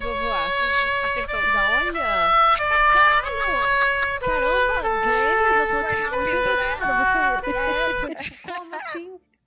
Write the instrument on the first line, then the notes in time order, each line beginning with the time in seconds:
oboe
0.00 C#5
1.27 D5
1.94 E5
2.58 D5
3.23 C#5
4.21 B4
4.82 A4
6.11 B4
6.79 F#4
7.42 B4